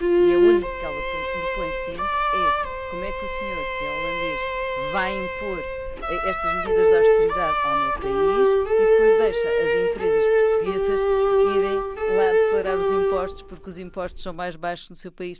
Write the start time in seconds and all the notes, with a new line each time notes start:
0.00 F4
0.62 C5
1.97 D5
2.64 C5
6.02 E5
6.65 A4
7.29 D5
8.02 G4
8.65 A4
9.30 A#4
9.99 A4
10.65 G4
11.96 A4
12.65 G4